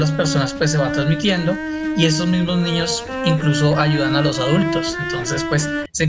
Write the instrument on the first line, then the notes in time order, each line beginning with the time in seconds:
cello
0.00 C#4
0.62 D4
1.24 D#4
2.47 A#3
3.07 C4
3.40 D4
3.73 D#4
4.33 E4
4.92 F4
5.24 E4
5.60 D4